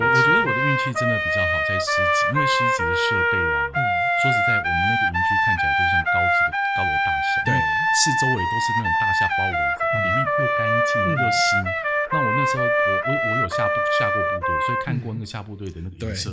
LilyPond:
\new Staff \with { instrumentName = "trumpet" } { \time 4/4 \tempo 4 = 129 ais'4 c''4 dis''2 | d''4 c''4 ais'2 | f''2 g''4 a''4 | g''4 f''4 g''2 |
a''2 ais''4 a''4 | g''8 f''8 e''4 d''2 | f''4 e''8 d''8 c''4 d''4 | e''4 d''2 c''4 | }